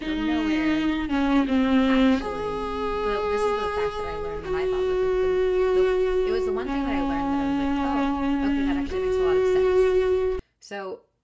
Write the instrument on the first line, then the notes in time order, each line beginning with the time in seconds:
viola
0.01 D#4
1.09 C#4
1.47 C4
2.20 G#4
4.44 F#4
6.65 C#4
8.91 F#4